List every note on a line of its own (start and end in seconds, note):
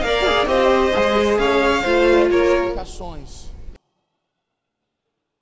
0.00 0.45 A#3
0.00 0.25 A#4
0.00 0.45 F5
0.06 0.48 D5
0.25 0.47 G#4
0.45 0.90 C4
0.45 0.92 G4
0.45 1.39 C5
0.45 1.37 D#5
0.92 1.38 G#3
0.92 1.82 G#4
1.37 1.83 C#4
1.37 1.82 C#5
1.37 2.28 F5
1.82 2.30 A3
1.82 2.76 F4
1.82 2.27 C5
2.30 2.75 A#3
2.30 2.76 A#4
2.30 2.76 C#5